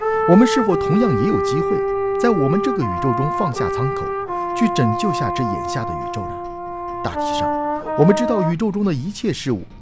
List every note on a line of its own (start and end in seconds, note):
0.00 0.69 A4
0.69 2.81 G4
2.81 3.52 F4
3.56 4.27 G4
4.27 7.12 F4
7.12 7.84 D4
7.85 8.53 D#4